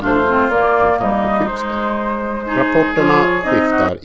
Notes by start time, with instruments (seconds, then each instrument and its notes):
0.00 bassoon A3, clarinet D4, oboe F4, flute C5
0.27 clarinet C4
0.49 bassoon A#3, clarinet A#3, flute D5
0.98 bassoon G3, oboe D#4, flute D#5
1.47 clarinet G#3, bassoon G#3, flute C5
2.46 clarinet D#4, oboe G#4
2.95 bassoon F3, clarinet F4, flute C#5
3.42 bassoon C4, clarinet D#4, flute D#5
3.70 oboe F#4